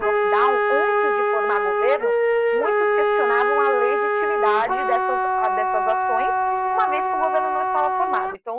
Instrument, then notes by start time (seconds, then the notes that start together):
trombone
0.01 G#4
2.00 A#4
2.63 G#4
4.68 F#4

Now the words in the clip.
lockdown antes de formar governo, muitos questionavam a legitimidade dessas, dessas ações, uma vez que o governo não estava formado. Então,